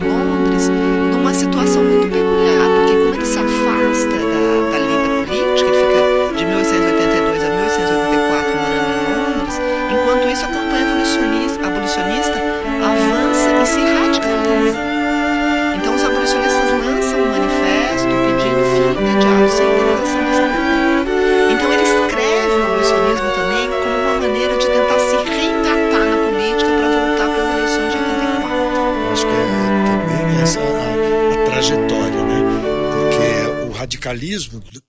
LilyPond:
<<
  \new Staff \with { instrumentName = "violin" } { \time 4/4 \tempo 4 = 57 fis'4. gis'8 a'4 b'4 | cis''4 d''4 e''4 fis''4~ | fis''4 g''2 fis''4 | e''2 f''4 g''4 |
e''2 d''4 g''4 | fis''4 e''4 fis''8 e''8 d''4 | e''4 fis''2. | e''2. d''4 | }
  \new Staff \with { instrumentName = "violin" } { \time 4/4 cis'2 fis'4 e'4~ | e'4 b'4 a'2~ | a'4 b'4 a'2~ | a'2. g'4~ |
g'4 c''4 b'2 | a'8 b'8 cis''2 b'4 | a'2. b'4~ | b'4 a'4. g'8 fis'4 | }
  \new Staff \with { instrumentName = "viola" } { \time 4/4 a4. b8 cis'4 b4 | a8 cis'8 fis'4 e'4 d'4~ | d'2 e'4 d'4 | cis'8 d'8 e'8 cis'8 d'2 |
c'8 d'8 e'8 fis'8 g'4 d'8 e'8 | fis'8 gis'8 a'8 g'8 fis'2 | e'4 d'2.~ | d'2 cis'4 a4 | }
  \new Staff \with { instrumentName = "cello" } { \time 4/4 fis2. gis4 | a4 b4 cis'4 d'4 | cis'4 b4 cis'4 d'4 | a8 b8 cis'8 a8 d'4 b4 |
c'4 c4 g8 a8 b8 cis'8 | d'4 a4 ais4 b4 | cis'4 d'4. cis'8 b8 a8 | g8 e8 a4 a,4 d4 | }
>>